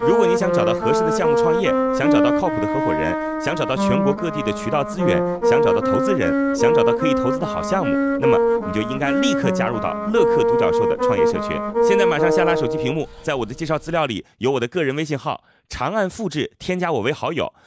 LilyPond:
\new Staff \with { instrumentName = "bassoon" } { \time 4/4 \tempo 4 = 148 ais4 f4 a4 ais4 | c'4 d'4 dis'2~ | dis'4~ dis'16 g4 gis4.~ gis16~ | gis16 f4 ais4 c'4 cis'8.~ |
cis'16 ais4 c'4 gis4 cis'8.~ | cis'16 ais4 gis4 cis'4 fis8. | gis4 ais2 b8 ais8 | gis4 ais4 dis2 | }